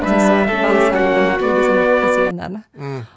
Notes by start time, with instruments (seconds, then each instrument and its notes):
0.00 cello G3, horn D4, violin B4, trumpet E5
0.46 cello A3, horn C#4, violin A4
0.69 violin G4
0.94 cello A#3, violin F#4, trumpet F#5
1.38 horn B3, cello B3, trumpet D5